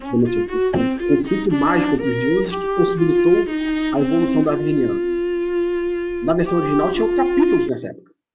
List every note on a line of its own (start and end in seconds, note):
0.00 0.23 C#4
0.26 0.48 F4
0.48 0.73 F#4
0.73 0.98 C4
0.99 1.24 F4
1.25 1.49 D#4
1.49 1.99 D4
1.99 2.48 A#4
2.50 2.97 G4
2.97 3.46 F4
3.46 3.96 D#4
3.96 4.45 C4
4.47 6.45 F4
6.45 6.94 G4
6.94 7.69 F4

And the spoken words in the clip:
assim, o, conflito mágico entre os deuses que possibilitou a evolução da Averniana. Na versão original tinha capítulos nessa época.